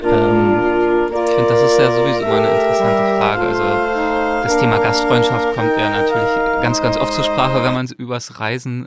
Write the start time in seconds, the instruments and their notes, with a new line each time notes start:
0.00 bassoon A#2, saxophone D4, viola F4, clarinet A#4
1.08 bassoon A#3, saxophone F4, viola A#4, clarinet D5
2.20 bassoon A3, saxophone G4, clarinet E5
2.78 bassoon G3
3.31 bassoon A3, saxophone F4, viola C5, clarinet F5
3.91 saxophone D#4
4.44 bassoon A#3, saxophone D4, viola A#4
5.54 bassoon D#3, saxophone D#4, clarinet G5
6.10 clarinet F5
6.64 bassoon G#3, viola C5, clarinet D#5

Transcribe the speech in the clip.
Ähm, ich finde, das ist ja sowieso immer eine interessante Frage. Also das Thema Gastfreundschaft kommt ja natürlich ganz, ganz oft zur Sprache, wenn man übers Reisen